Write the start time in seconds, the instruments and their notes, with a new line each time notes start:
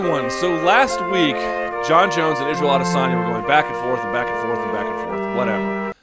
0.00 cello C4, trombone G4, saxophone C5, trumpet D#5
0.44 cello A#3
0.87 cello A3, trombone F4, trumpet F5
1.31 trumpet D#5
1.71 cello A#3, saxophone A#4, trumpet D5
2.53 cello F3, saxophone A4, trumpet C5
3.41 cello A#3, saxophone A#4, trumpet D5
4.29 cello A3
5.08 cello G3, trombone G4, trumpet E5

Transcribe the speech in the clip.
one. So last week, Jon Jones and Israel Adesanya were going back and forth and back and forth and back and forth, whatever.